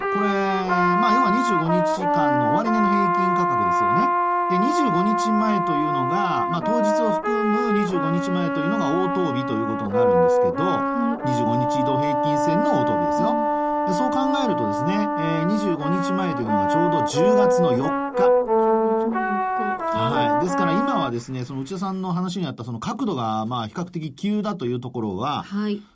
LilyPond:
\new Staff \with { instrumentName = "trombone" } { \time 4/4 \tempo 4 = 91 g'4 f'4. dis'8 d'4 | f'1~ | f'2 dis'4 gis'4 | cis'2. b4 |
cis'4 d'2.~ | d'1 | cis'4 d'4 b4 cis'8 b8 | a4 fis'4 e'8 d'8 cis'4 | }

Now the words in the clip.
これ、まあ要は25日間の終値の平均価格ですよね。で、25日前というのが、まあ、当日を含む25日前というのが応答日ということになるんですけど、はい、25日移動平均線の応答日ですよ。うん、そう考えるとですね、えー、25日前というのがちょうど10月の4日。10月の4日。はい。はい。ですから今はですね、その内田さんの話にあったその角度が、まあ、比較的急だというところは、はい。